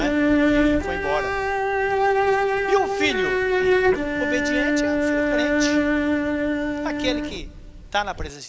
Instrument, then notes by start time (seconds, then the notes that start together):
cello
0.00 D4
0.80 G4
3.09 F#4
3.94 D4